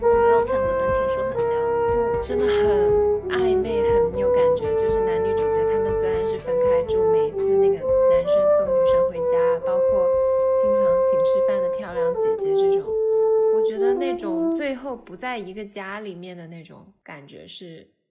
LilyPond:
\new Staff \with { instrumentName = "horn" } { \time 4/4 \tempo 4 = 131 ais'4 c''2 ais'4~ | ais'4 gis'2 fis'4 | ais'4 b'4 a'2~ | a'2 b'4 a'4 |
g'4 c''4 d''4 c''4 | b'4 c''2.~ | c''2 b'8 a'8 g'4 | a'2 g'8 f'8 e'4 | }